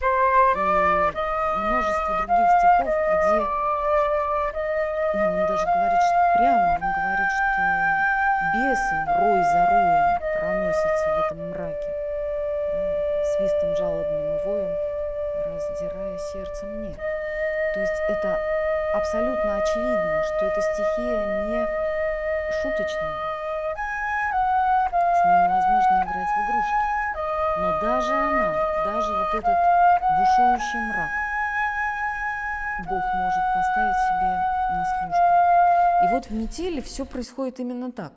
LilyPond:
\new Staff \with { instrumentName = "flute" } { \time 4/4 \tempo 4 = 53 c''8 d''8 dis''4 f''8 dis''8 d''4 | dis''4 f''4 g''2 | f''4 dis''4 d''2~ | d''2. dis''4~ |
dis''1~ | dis''4 gis''8 fis''8 f''8 fis''8 gis''4 | dis''2 f''8 fis''8 gis''4~ | gis''4 fis''2 f''4 | }